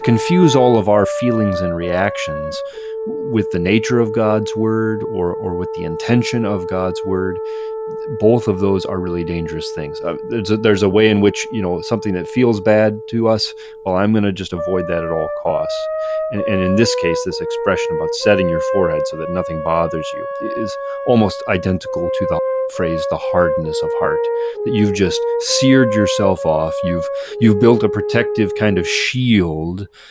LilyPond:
\new Staff \with { instrumentName = "horn" } { \time 4/4 \tempo 4 = 66 a'4 d''4 cis''4 a'4~ | a'1~ | a'1~ | a'1 |
d''4 dis''4 cis''8 b'8 ais'4 | c''4 cis''2. | c''4 cis''8 c''8 ais'4 gis'8 ais'8 | c''4 cis''4 gis'2 | }